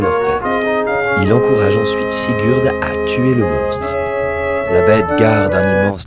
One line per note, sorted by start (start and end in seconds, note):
0.00 0.42 A#3
0.00 0.20 F4
0.00 0.40 A#4
0.00 0.42 C#5
0.20 0.41 F#4
0.40 0.86 C4
0.40 0.62 F4
0.40 3.36 G#4
0.40 0.85 D#5
0.65 1.05 D#4
0.86 1.28 C#4
0.86 1.25 F5
1.05 1.26 C#4
1.25 3.80 G#3
1.25 3.38 C4
1.25 3.78 D#5
3.38 4.65 G#4
3.38 3.82 C5
3.80 4.64 C#4
3.80 5.07 C#5
3.80 5.07 E5
4.66 5.08 A3
4.66 5.48 A4
5.07 5.49 D4
5.07 5.90 D5
5.07 5.51 F#5
5.48 5.70 C#4
5.48 5.90 B4
5.48 5.90 G#5
5.73 5.90 B3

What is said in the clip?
leur père. Il encourage ensuite Sigurd à tuer le monstre. La bête garde un immense